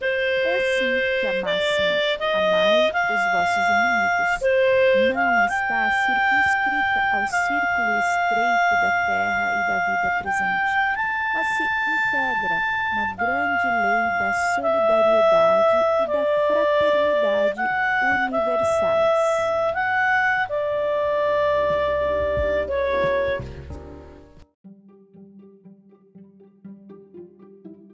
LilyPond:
\new Staff \with { instrumentName = "clarinet" } { \time 4/4 \tempo 4 = 82 c''2 d''4 dis''4 | f''2 c''4 f''8 g''8~ | g''2 f''2~ | f''2 g''4 a''4~ |
a''2 f''2 | e''2 d''2 | fis''4 e''2 fis''4 | d''2. cis''4 | }